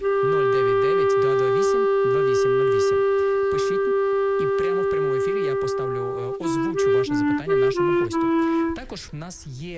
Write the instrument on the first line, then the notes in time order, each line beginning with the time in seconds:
clarinet
0.00 G4
6.40 E4
6.73 G4
7.06 D4
7.46 G4
7.73 F4
8.09 E4